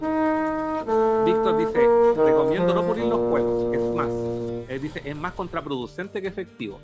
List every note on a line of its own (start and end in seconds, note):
0.00 0.85 D#4
0.85 1.71 A3
1.73 2.15 A#3
2.15 2.56 D#3
2.56 2.95 F3
2.95 4.66 A#2